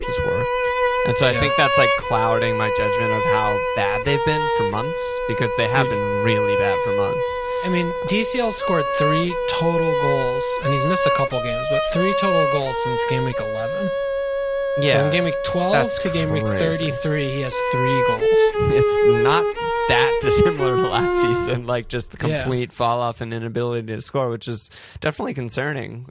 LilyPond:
\new Staff \with { instrumentName = "violin" } { \time 4/4 \tempo 4 = 89 b'2 cis''4 b'4~ | b'2 ais'4 b'4~ | b'1~ | b'8. cis''4 b'2 cis''16~ |
cis''8. dis''4 cis''4 ais'4 cis''16~ | cis''1~ | cis''2 b'4 a'8 gis'8~ | gis'4 ais'4 gis'8 fis'8 f'4 | }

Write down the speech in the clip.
just worked. And so I Yeah. think that's like clouding my judgment of how bad they've been for months because they have been really bad for months. I mean, DCL scored three total goals, and he's missed a couple games, but three total goals since game week 11. Yeah. From game week 12 That's to game week 33, he has three goals. it's not that dissimilar to last season, like just the Yeah. complete fall off and inability to score, which is definitely concerning.